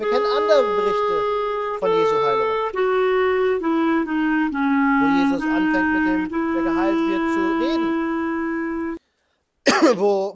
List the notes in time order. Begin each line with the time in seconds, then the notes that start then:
0.00 G#4
1.81 A4
2.73 F#4
3.60 E4
4.05 D#4
4.50 C#4
5.37 D#4
6.29 E4